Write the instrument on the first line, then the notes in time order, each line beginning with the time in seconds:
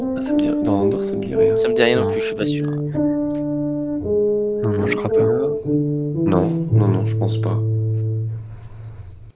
tuba
0.00 C4
0.27 D4
0.78 G3
1.33 A3
2.39 D3
2.94 D4
4.03 G#3
5.08 A3
5.65 D3
6.14 E3
6.70 A2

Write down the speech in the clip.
ah, ça me dit... Dans Andorre, ça me dit rien. Ça me dit rien non, Non. plus, je suis pas sûr. Non, non, je crois pas. Non, non, non, je pense pas.